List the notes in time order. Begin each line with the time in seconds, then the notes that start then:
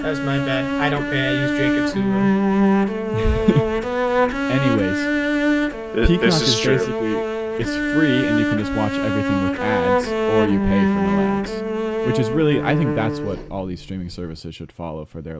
0.00 C#4
0.97 D4
1.93 G3
2.87 A3
3.82 B3
4.31 C#4
4.78 D4
5.71 A3
7.64 D4
8.60 C#4
9.56 B3
10.04 A3
10.49 G3
11.46 A3
12.40 D3